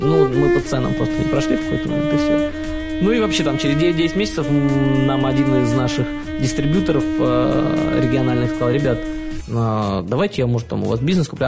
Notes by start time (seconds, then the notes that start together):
0.00 G4
0.32 F4
0.63 D#4
1.88 D4
2.52 D#4
4.41 D4
6.25 D#4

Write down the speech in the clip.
Ну, мы по ценам просто не прошли в какой-то момент, и все. Ну и вообще там через 9-10 месяцев нам один из наших дистрибьюторов э, региональных сказал, ребят, давайте я, может, там у вас бизнес куплю.